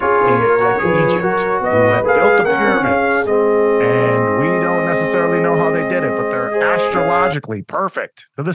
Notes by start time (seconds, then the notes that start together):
0.00 C#4 F4 G#4 C#5
0.23 C4
0.38 A#3 A#4
0.60 F#4
0.79 F3 G#4 B4
1.21 F#3 F#4 A#4
1.60 B3 B4 D#5
2.04 A#3 G#4 F5
2.22 G#3
2.42 A#3 C#4 A#4 F#5
2.65 C4
2.83 C#4 G#4 F5
3.24 G#3 C4 D#5
6.51 G#4 C5
6.93 C#4 C#5 F5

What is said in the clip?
in like Egypt who have built the pyramids and we don't necessarily know how they did it, but they're astrologically perfect to the